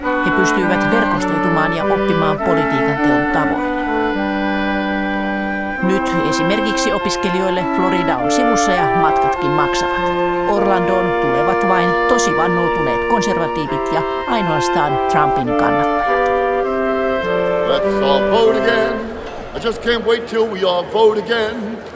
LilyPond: <<
  \new Staff \with { instrumentName = "flute" } { \time 4/4 \tempo 4 = 101 b'4. c''8 d''2 | e''4 fis''2 g''4~ | g''2.~ g''8. a''16~ | a''4.~ a''16 f''4 g''4 a''16~ |
a''4.~ a''16 f''2~ f''16~ | f''8. ais''2.~ ais''16 | a''4 g''4 f''2 | e''4 d''2 e''4 | }
  \new Staff \with { instrumentName = "oboe" } { \time 4/4 fis'4 g'4 a'4 b'4 | a'2 b'2~ | b'4.~ b'16 c''2~ c''16~ | c''8. e''4 d''4. c''8.~ |
c''4.~ c''16 d''2~ d''16~ | d''2. c''4~ | c''2 d''2 | c''2 b'4 c''4 | }
  \new Staff \with { instrumentName = "clarinet" } { \time 4/4 d'2. g'4 | cis'4 d'2.~ | d'4.~ d'16 e'2 f'16~ | f'8. e'4 a'4 g'4 f'16~ |
f'1~ | f'2. g'4 | f'4 g'4 a'4 g'4~ | g'4 a'4 g'2 | }
  \new Staff \with { instrumentName = "bassoon" } { \time 4/4 b8 a8 g4 fis4 g4 | a4 d'8 cis'8 b8 a8 g4~ | g4.~ g16 c'2 f'16~ | f'8. cis'4 d'4 e'4 f'16~ |
f'8. f4 ais2~ ais16~ | ais2. e'4 | f'4 e'4 d'4 b4 | c'4 f4 g4 c4 | }
>>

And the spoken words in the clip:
He pystyivät verkostoitumaan ja oppimaan politiikan teon tavoille. Nyt esimerkiksi opiskelijoille Florida on sivussa ja matkatkin maksavat. Orlandoon tulevat vain tosi vannoutuneet konservatiivit ja ainoastaan Trumpin kannattajat. Let's all vote again. Just can't wait till we all vote again.